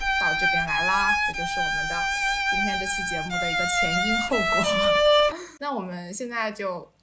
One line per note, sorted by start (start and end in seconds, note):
0.00 0.67 G5
0.67 1.33 G#5
1.33 3.30 G5
3.30 4.30 F5
4.32 4.63 E5
4.63 5.30 D5